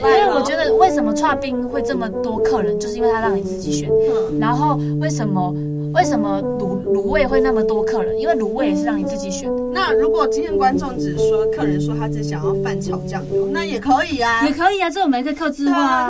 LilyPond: \new Staff \with { instrumentName = "tuba" } { \time 4/4 \tempo 4 = 140 a8 b8 cis'8 a8 d'4 cis'8 b8 | ais8 fis8 b8 a8 gis4 a8 g8 | fis8 d8 a4 d2~ | d2 d'4 b4 |
g4 a2. | d'4 cis'4 b4 a4~ | a8 g8 fis8 d8 a4 d4~ | d4 g4 fis4 g4 | }